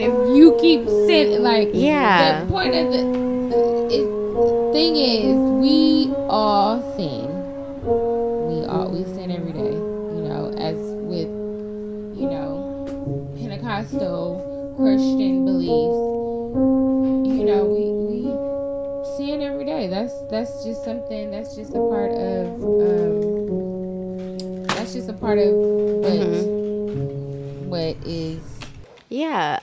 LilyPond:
\new Staff \with { instrumentName = "tuba" } { \time 4/4 \tempo 4 = 69 b8 ais8 gis4 fis4 b4 | ais8 gis8 ais4 c'4 cis'4~ | cis'4 ais4 fis4 gis4~ | gis2 cis'4 cis4 |
cis'4 c'4 ais4 c'4 | gis4 cis'2.~ | cis'4 ais4 gis4 fis4~ | fis4 gis2 cis4 | }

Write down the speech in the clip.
if you keep sinning. Like, yeah. The point of the it, thing is, we all sin. We all we sin every day. You know, as with you know Pentecostal Christian beliefs. You know, we we sin every day. That's that's just something. That's just a part of um that's just a part of what mm-hmm. what is. Yeah,